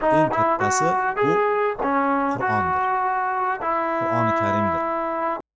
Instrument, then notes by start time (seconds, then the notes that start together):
trombone
0.01 D#4
0.31 E4
0.59 F#4
1.16 G#4
1.82 C#4
2.40 F#4
3.61 E4